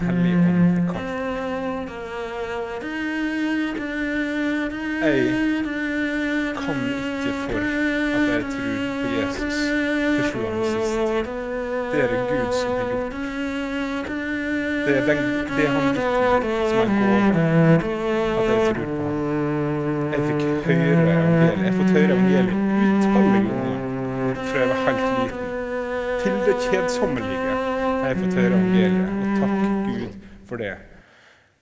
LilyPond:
\new Staff \with { instrumentName = "cello" } { \time 4/4 \tempo 4 = 64 f4 c'4 ais4 dis'4 | d'4 dis'4 d'4 cis'4 | d'4 cis'4 d'4 a4 | b2 cis'4 d'4~ |
d'8 cis'8 b8 a8 g8 e8 a4 | d2 e4 fis4 | g4 c4 c'4 b4~ | b4 c'4 fis4 g4 | }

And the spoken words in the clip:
hellige ånd har kalt meg. Jeg kan ikke for at jeg tror på Jesus til sjuende og sist. Det er det Gud som har gjort. Det er den, det Han gitt meg som en gave, at jeg tror på Han. Jeg fikk høre evangeliet. Jeg har fått høre evangeliet utallige ganger fra jeg var helt liten. Til det kjedsommelige har jeg fått høre evangeliet, og takk Gud for det.